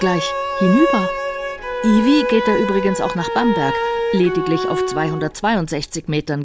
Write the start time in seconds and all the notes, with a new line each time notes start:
0.00 C#5
1.62 B4
3.16 A#4
4.25 F#4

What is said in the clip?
gleich hinüber. Iwi geht er übrigens auch nach Bamberg, lediglich auf 262 Metern